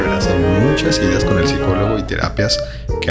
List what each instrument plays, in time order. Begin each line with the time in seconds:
0.00 double bass G3, cello A#3, violin A#4, clarinet D#5
0.21 double bass F3, violin G#4, clarinet C#5
0.40 double bass D#3, cello D#4, clarinet D#5
0.61 violin G4, clarinet C#5
0.81 double bass G#3, violin G#4, clarinet C5
1.01 double bass F#3
1.21 double bass F3, cello C#4, clarinet C#5
1.41 double bass C#3
1.60 double bass G#2, clarinet D#5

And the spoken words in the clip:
verás en muchas idas con el psicólogo y terapias que